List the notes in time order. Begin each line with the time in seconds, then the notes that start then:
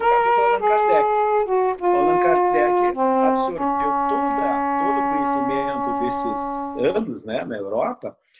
0.00 A#4
0.58 G#4
1.45 F#4
1.78 F4
2.93 C4
3.53 C#4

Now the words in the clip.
Por causa do Allan Kardec. O Allan Kardec absorveu toda, todo o conhecimento desses anos né, na Europa